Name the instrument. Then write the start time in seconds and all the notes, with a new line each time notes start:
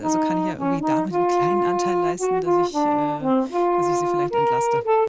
saxophone
0.00 D#4
0.56 C#4
0.80 D#4
1.08 F4
2.17 F#4
2.42 F4
2.70 D4
3.20 C4
3.49 F4
4.30 A#4
4.84 A4